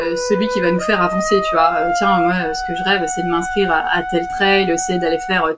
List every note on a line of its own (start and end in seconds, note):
0.00 0.78 B4
0.78 1.55 D#5
1.55 2.33 F5
2.36 5.47 F#5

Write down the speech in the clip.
celui qui va nous faire avancer, tu vois. tiens, moi, ce que je rêve, c'est de m'inscrire à, tel trail, c'est d'aller faire